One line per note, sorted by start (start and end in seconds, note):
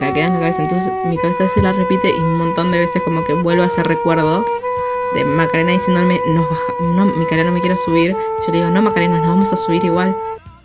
0.00 1.13 F#4
1.13 3.44 B4
3.48 4.60 A#4
4.60 8.06 B4
8.08 10.38 A4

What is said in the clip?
la quedas en la cabeza. Entonces mi cabeza se la repite y un montón de veces como que vuelvo a ese recuerdo de Macarena diciéndome, nos baja, no, Macarena no me quiero subir. Yo le digo, no, Macarena, nos vamos a subir igual.